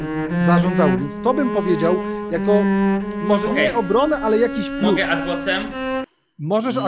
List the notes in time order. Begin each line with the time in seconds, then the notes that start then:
0.00 D#3
0.29 F3
0.66 F#3
0.98 G#3
2.35 G3
3.00 G#3
3.71 C#4
5.71 C4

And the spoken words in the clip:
zarządzały. Więc to bym powiedział jako może okay. nie obronę, ale jakiś plus. Mogę adwocem? Możesz hmm.